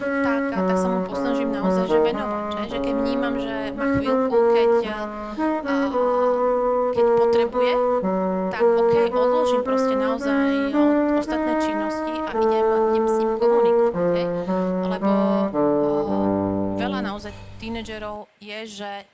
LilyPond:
\new Staff \with { instrumentName = "bassoon" } { \time 4/4 \tempo 4 = 112 cis'4 fis4 cis4 fis8 dis8 | gis4 cis2 cis'8 c'8 | ais4 gis4 dis'8 cis'8 b4~ | b4 ais4 b4 fis4 |
ais4 b4 c'4 cis'4 | d'4 dis'2 a4~ | a4 ais4 f4 fis4 | g4 d4 g,2 | }